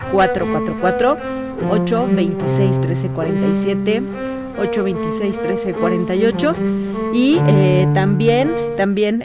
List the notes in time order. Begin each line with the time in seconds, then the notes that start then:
0.01 C4
0.19 B3
0.40 A3
0.79 B3
1.18 C4
1.60 F3
2.00 G3
2.40 C3
3.25 G3
4.13 C4
4.54 A#3
4.93 A3
5.33 A#3
5.75 A3
6.14 G3
6.33 F3
6.55 G3
6.93 A3
7.34 D3
8.44 A#3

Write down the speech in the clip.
444 826 1347 826-1348. Y eh, también, también